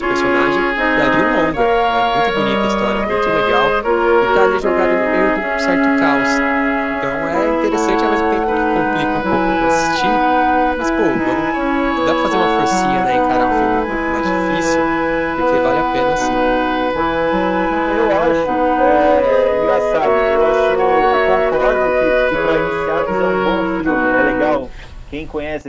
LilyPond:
<<
  \new Staff \with { instrumentName = "flute" } { \time 4/4 \tempo 4 = 78 cis''4 dis''4 f''4 dis''4~ | dis''4 cis''4 dis''4 e''4~ | e''2 fis''2 | gis''4 fis''4 gis''2 |
fis''2 gis''2 | fis''2 gis''2 | fis''4 dis''4 e''4 fis''8 e''8 | dis''4 cis''2 b'4 | }
  \new Staff \with { instrumentName = "oboe" } { \time 4/4 gis'2 cis''2 | c''4 ais'4 gis'2~ | gis'2 cis''4 b'4~ | b'2. cis''4~ |
cis''4 b'2.~ | b'1~ | b'2 cis''8 b'8 cis''4 | b'2 ais'4 fis'4 | }
  \new Staff \with { instrumentName = "clarinet" } { \time 4/4 f'4 dis'4 ais'2 | gis'4 f'8 fis'8 f'8 dis'8 cis'4~ | cis'4. e'4. dis'4 | e'4 dis'4 e'2~ |
e'4 dis'4 e'2~ | e'4 dis'4 e'2 | dis'4 gis'4 fis'2~ | fis'4 gis'4 fis'8 e'8 dis'4 | }
  \new Staff \with { instrumentName = "bassoon" } { \time 4/4 cis'4 c'4 ais4 g4 | gis4 ais4 c'4 cis'4 | cis4 cis'8 b8 a4. gis8 | fis8 e8 b4 e'8 dis'8 cis'8 b8 |
a8 fis8 b8 a8 gis8 fis8 e4 | b4 b,4 e8 fis8 gis8 e8 | b2 ais2 | b4 e4 fis4 b,4 | }
>>